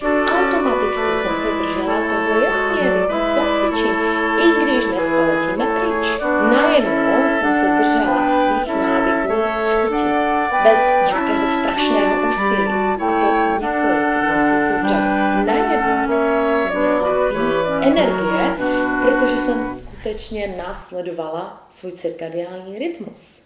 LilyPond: <<
  \new Staff \with { instrumentName = "flute" } { \time 4/4 \tempo 4 = 97 d''2. cis''4~ | cis''8 d''8 e''8 d''8 cis''2 | b'4 cis''4 d''4 e''4 | fis''4 g''4 e''2 |
fis''4 g''4 a''2 | b''8 a''8 g''4 fis''2 | g''4 fis''4 e''4 d''4 | cis''8 d''16 e''16 cis''4 b'2 | }
  \new Staff \with { instrumentName = "oboe" } { \time 4/4 a'4 b'2 a'4~ | a'4 b'4 a'2 | gis'4 a'8 gis'8 fis'4 a'4~ | a'4 b'4 a'4 cis''4 |
d''2 e''4 d''4~ | d''4 cis''4 a'2 | b'4 a'4 cis''4. b'8~ | b'4 ais'4 fis'2 | }
  \new Staff \with { instrumentName = "clarinet" } { \time 4/4 fis'2 e'2 | fis'4 e'2.~ | e'2 d'4 e'4 | d'2 e'4 a'4~ |
a'4 b'4 e'4 fis'4 | g'8 fis'8 e'4 d'2~ | d'4. cis'4. d'8 fis'8 | g'8 cis'8 fis'8 e'8 d'2 | }
  \new Staff \with { instrumentName = "bassoon" } { \time 4/4 d'8 cis'8 b8 a8 gis4 a4 | gis8 fis8 gis4 a2 | e4 a4 b4 cis'4 | d'4 b4 cis'4 a4 |
d'4 b4 cis'4 d'4 | g4 a4 d'4 d4 | g4 a4 ais4 b4 | e4 fis4 b,2 | }
>>